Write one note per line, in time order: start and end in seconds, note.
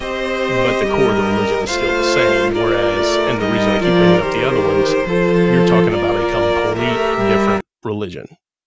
0.00 0.83 C4
0.00 1.67 G4
0.00 0.86 C5
0.00 1.65 D#5
0.83 1.67 G3
0.83 1.66 A#4
1.65 2.51 A3
1.65 3.38 F4
1.65 2.51 C5
1.65 2.50 F5
2.51 2.93 A#3
2.51 5.06 A#4
2.51 3.39 D5
2.94 3.37 A3
3.39 3.81 G3
3.39 3.79 D#4
3.39 3.82 D#5
3.79 4.18 F3
3.79 4.22 F4
3.79 4.21 D5
4.18 5.03 D#3
4.18 5.07 G4
4.18 5.90 C5
5.06 5.90 F3
5.06 6.76 F4
5.06 5.92 A4
5.90 6.76 A#3
5.90 7.61 A#4
5.90 6.75 D5
6.75 7.17 A3
6.75 7.61 G4
6.75 7.60 E5
7.17 7.60 G3